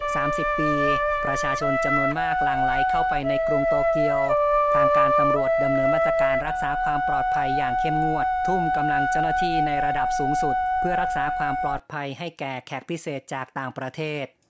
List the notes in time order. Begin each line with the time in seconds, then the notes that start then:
0.00 D5
1.60 E5
2.14 F#5
3.22 E5
4.28 D5
5.35 E5
6.43 F#5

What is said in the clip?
30 ปี ประชาชนจำนวนมากหลั่งไหลเข้าไปในกรุงโตเกียวทางการตำรวจดำเนินมาตรการรักษาความปลอดภัยอย่างเข้มงวด ทุ่มกำลังเจ้าหน้าที่ในระดับสูงสุด เพื่อรักษาความปลอดภัยให้แก่แขกพิเศษจากต่างประเทศ